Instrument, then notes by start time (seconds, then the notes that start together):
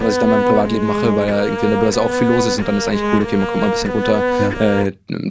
cello
0.00 B3
0.63 G#3
1.30 A#3
1.93 B3
2.61 A#3
2.91 G#3
3.21 A#3
3.86 B3
4.53 A#3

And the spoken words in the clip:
was ich dann in meinem Privatleben mache, weil ja irgendwie in der Börse auch viel los ist und dann ist eigentlich cool, okay, man kommt mal ein bisschen runter, Ja. äh,